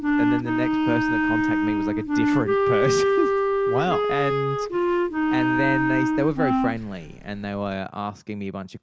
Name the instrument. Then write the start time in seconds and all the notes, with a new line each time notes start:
clarinet
0.00 D4
0.43 D#4
2.05 D4
2.44 G4
3.86 G#4
4.69 F4
5.09 D#4
6.33 C4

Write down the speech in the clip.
and then the next person that contacted me was like a different person. Wow. and and then they they were very friendly and they were asking me a bunch of